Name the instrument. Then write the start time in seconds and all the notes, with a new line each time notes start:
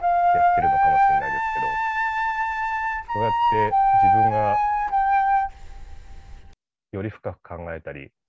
flute
0.00 F5
0.60 G5
1.20 A5
3.08 A#5
3.70 G5
4.29 G#5
4.90 G5